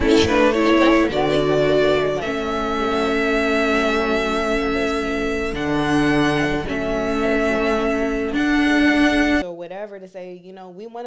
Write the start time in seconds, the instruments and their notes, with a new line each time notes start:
0.00 cello A3, viola C#4, violin E4 A4
0.27 viola D4, violin B4
0.52 viola E4, violin A4 C#5
1.09 cello D3, viola F#4, violin D5
2.20 cello A3, viola C#4, violin E5
5.53 cello D3, viola D4, violin F#5
6.67 cello A3, viola C#4, violin E5
8.32 viola D4, cello D4, violin F#5